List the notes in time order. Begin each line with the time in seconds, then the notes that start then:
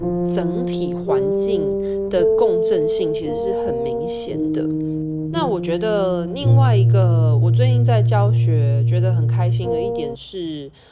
0.00 F3
1.05 G3
2.15 A3
3.25 A#3
4.30 D#3
5.33 F3
6.43 A#2
9.63 A#3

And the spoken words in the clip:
整体环境的共振性其实是很明显的。那我觉得另外一个我最近在教学觉得很开心的一点是。